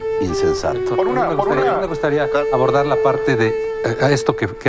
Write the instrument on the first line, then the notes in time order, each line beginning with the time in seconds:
viola
0.00 A4
0.28 G4
0.64 F#4
1.26 G4
1.87 A4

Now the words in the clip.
insensato. Por una, me, gustaría, abordar la parte de eh, esto que, que